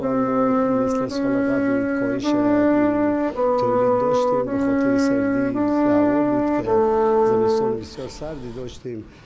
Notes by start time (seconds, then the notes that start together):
0.00 C4
1.09 C#4
2.22 D4
3.34 B3
4.44 C#4
5.53 D4
6.65 A3